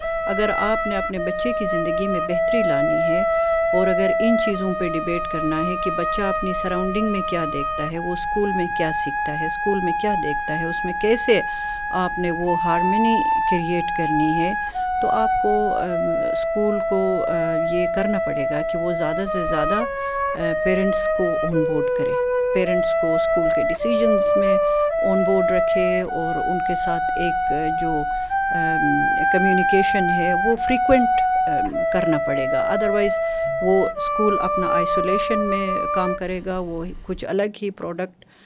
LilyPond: \new Staff \with { instrumentName = "flute" } { \time 4/4 \tempo 4 = 53 e''4 dis''4 e''2 | dis''2. gis''4~ | gis''2. a''4 | gis''4 fis''4 e''2~ |
e''4 dis''8 cis''8 dis''4 b'4 | e''4 d''4 e''4 fis''4~ | fis''4 g''2 fis''4 | e''2 d''2 | }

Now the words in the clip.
اگر آپ نے اپنے بچے کی زندگی میں بہتری لانی ہے اور اگر ان چیزوں پہ ڈبیٹ کرنا ہے کہ بچہ اپنی سراؤنڈنگ میں کیا دیکھتا ہے، وہ اسکول میں کیا سیکھتا ہے اسکول میں کیا دیکھتا ہے، اس میں کیسے آپ نے وہ ہارمنی کریٹ کرنی ہے، تو آپ کو اسکول کو یہ کرنا پڑے گا کہ وہ زیادہ سے زیادہ پیرنٹس کو آن بورڈ کرے۔ پیرنٹس کو اسکول کے ڈیسیجنز میں آن بورڈ رکھے اور ان کے ساتھ ایک جو کمیونیکیشن ہے، وہ فریکوینٹ کرنا پڑے گا۔ ادروائز وہ اسکول اپنا آئسولیشن میں کام کرے گا، وہ کچھ الگ ہی پروڈکٹ